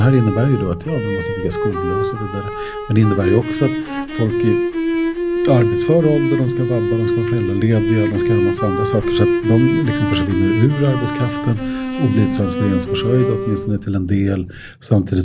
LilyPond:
\new Staff \with { instrumentName = "viola" } { \time 4/4 \tempo 4 = 140 gis'2 ais'4. gis'8 | g'4 gis'2 g'8 f'8 | dis'4 cis'8 dis'8 f'4 e'4 | f'2 e'4 f'4~ |
f'2 e'4 f'4 | g'4 f'4 e'4 d'4 | e'4 d'2 c'4~ | c'4 b4 g2 | }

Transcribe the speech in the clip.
här innebär ju då att ja, vi måste bygga skolor och så vidare. Men det innebär ju också att folk i arbetsför ålder, de ska vabba, de ska vara föräldralediga, de ska göra massa andra saker. Så att de liksom försvinner ur arbetskraften och blir transfereringsförsörjda åtminstone till en del. Samtidigt